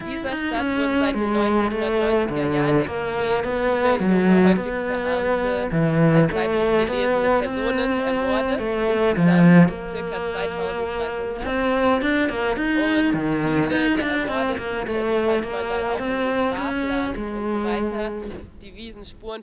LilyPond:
\new Staff \with { instrumentName = "cello" } { \time 4/4 \tempo 4 = 105 e'8 dis'8 cis'4 gis4 a4 | d4 ais4 b4 fis4 | b2 e4 a4 | b4 c'2 a4 |
f4 ais2. | c'4 d'8 ais8 dis'4 dis4 | dis'8 d'8 c'8 ais8 a4 ais4 | c'4 cis'4 gis2 | }